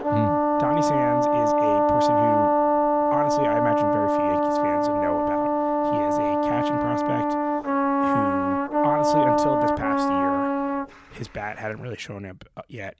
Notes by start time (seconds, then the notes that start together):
0.00 D4
7.64 C#4
8.70 D4
9.79 C#4